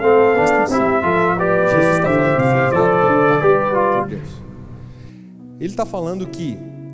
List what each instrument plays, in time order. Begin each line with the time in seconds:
0.00 tuba A3, trombone C4, horn A4, trumpet F5
0.33 tuba B3, trombone D4
0.69 tuba C4, trombone E4, horn G4, trumpet E5
1.02 tuba F3, trombone F4, horn A4
1.37 trombone G4, horn B4, trumpet D5
1.71 tuba E3
2.02 tuba D3, horn C5, trumpet E5
2.36 tuba C3, trumpet F5
2.71 tuba F3, trombone A4, trumpet D5
3.06 tuba D3
3.38 tuba G3, trombone G4, horn B4
3.74 trombone F4